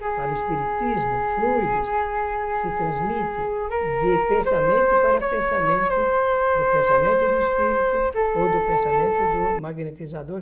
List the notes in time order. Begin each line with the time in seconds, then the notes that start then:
0.00 G#4
3.69 A#4
4.45 C5
5.20 C#5
5.90 C5
8.14 A4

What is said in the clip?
Para o espiritismo, fluidos se transmite de pensamento para pensamento, do pensamento do espírito ou do pensamento do magnetizador,